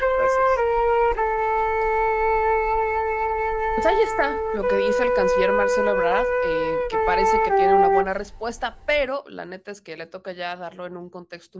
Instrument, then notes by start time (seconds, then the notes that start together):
flute
0.00 C5
0.56 A#4
1.15 A4
4.61 B4
6.91 A4
7.48 G4